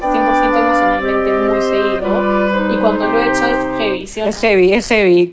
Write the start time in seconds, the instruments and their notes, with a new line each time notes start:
0.00 bassoon B3, clarinet D4, oboe D5, flute G5
0.51 flute F5
0.98 bassoon C4, clarinet G4, flute D#5
1.51 oboe C5
2.00 bassoon G3, clarinet F4, oboe B4, flute D5
2.51 clarinet D#4, flute C5
2.99 bassoon C3, oboe G4